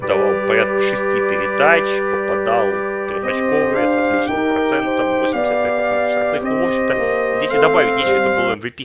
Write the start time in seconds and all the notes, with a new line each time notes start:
0.00 G3 G4 B4 D5
3.22 C4 C5 D#5
3.74 D4 F5
4.26 D#4 A#4 G5
4.84 C5
5.32 B3 D5 F5
6.41 C4 C5 D#5
6.97 A#3
7.47 A3 C4 F5
8.05 G3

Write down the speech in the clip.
давал порядка 6 передач, попадал трехочковые с отличным процентом, 85% штрафных. Ну, в общем-то, здесь и добавить нечего. Это был MVP